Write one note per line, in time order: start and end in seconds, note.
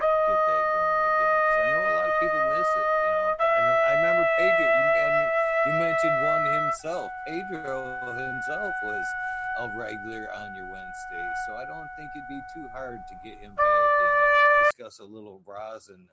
0.00 3.39 D#5
3.39 6.78 E5
6.78 13.57 F#5
13.57 14.70 D5